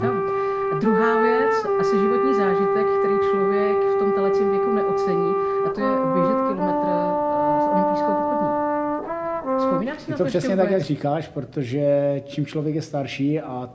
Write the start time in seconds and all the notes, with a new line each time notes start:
0.00 G4
0.83 A4
1.64 G4
5.78 C4
6.56 D4
9.06 E4
9.43 C4